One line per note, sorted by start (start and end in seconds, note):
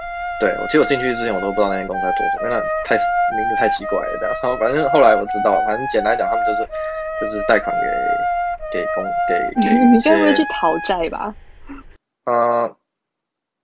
0.00 1.90 F5
1.92 2.37 G5
2.37 2.84 D#5
2.86 3.31 F5
3.31 3.78 G5
3.79 4.75 D#5
4.75 5.23 F5
5.24 5.71 F#5
5.71 5.94 G#5
5.95 6.18 F#5
6.18 6.65 F5
6.69 7.62 D#5
7.62 8.57 F5
8.59 9.03 D#5
9.03 9.51 F5
9.55 10.01 G5
10.01 10.96 G#5